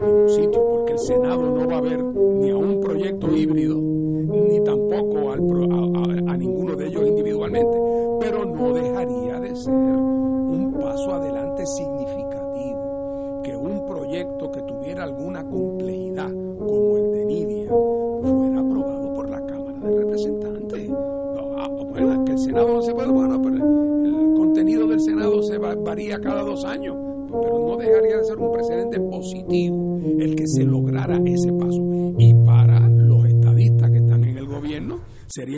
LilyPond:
\new Staff \with { instrumentName = "tuba" } { \time 4/4 \tempo 4 = 56 gis8 ais8 b4 g4 dis4 | gis4 f4 fis8 gis8 ais4 | b4 c'4 cis'2~ | cis'2~ cis'8 fis4 gis8~ |
gis8 ais8 c'8 cis'4 gis4 cis'8~ | cis'8 c'8 ais8 c'8 d'8 dis'4 gis8~ | gis8 cis'4 ais8 a8 ais8 fis8 f8 | dis8 c8 f4 ais,2 | }